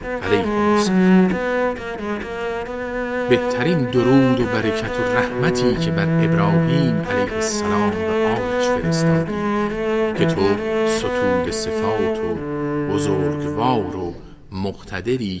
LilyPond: \new Staff \with { instrumentName = "cello" } { \time 4/4 \tempo 4 = 136 b8 ais8 gis4 fis4 b4 | ais8 gis8 ais4 b2~ | b4 c'4 b8 a8 b4 | b,4 e2. |
b8 a8 gis4 a4 b4 | e4 gis4 a4 e8 gis8 | a4 b4 a2 | d1 | }